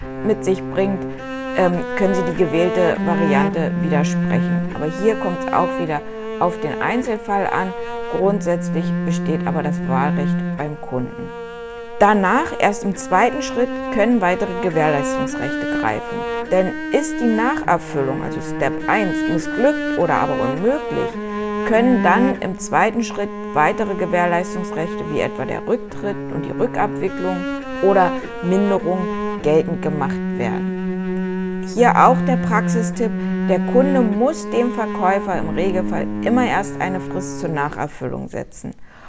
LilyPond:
\new Staff \with { instrumentName = "cello" } { \time 4/4 \tempo 4 = 51 c4 c'8 b8 a8 g8 f4 | c'4 a4 ais4 f4~ | f4 ais2 c'4 | ais8 c'8 d'8 ais8 dis'4 dis4 |
dis'8 d'8 c'8 ais8 gis8 g8 gis4~ | gis2 cis4 cis'8 c'8 | ais8 gis8 fis2 f4 | fis4 gis4 gis,4 cis4 | }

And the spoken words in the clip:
mit sich bringt, ähm, können sie die gewählte Variante widersprechen. Aber hier kommt es auch wieder auf den Einzelfall an Grundsätzlich besteht aber das Wahlrecht beim Kunden. Danach, erst im zweiten Schritt, können weitere Gewährleistungsrechte greifen. Denn ist die Nacherfüllung, also Step 1, missglückt oder aber unmöglich, können dann im zweiten Schritt weitere Gewährleistungsrechte wie etwa der Rücktritt und die Rückabwicklung oder Minderung geltend gemacht werden. Hier auch der Praxistipp, der Kunde muss dem Verkäufer im Regelfall immer erst eine Frist zur Nacherfüllung setzen.